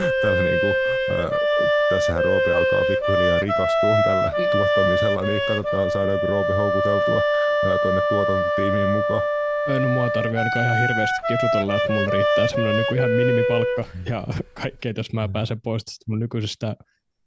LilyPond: \new Staff \with { instrumentName = "clarinet" } { \time 4/4 \tempo 4 = 139 c''2. d''4~ | d''4 c''2 d''4 | e''2 d''2 | cis''4 d''2.~ |
d''1~ | d''1 | fis''2 e''4 d''8 cis''8 | d''4 cis''4 b'2 | }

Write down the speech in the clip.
tällä niin kuin, ää, tässähän Roope alkaa pikkuhiljaa rikastua tällä mm. tuottamisella, niin katsotaan saadaanko Roope houkuteltua tuonne tuotantotiimiin mukaan. No mua tarvii ainakaan ihan hirveästi kisutella, että mulla riittää semmoinen niin ihan minimipalkka ja kaikkea, jos mä pääsen pois tästä mun nykyisestä,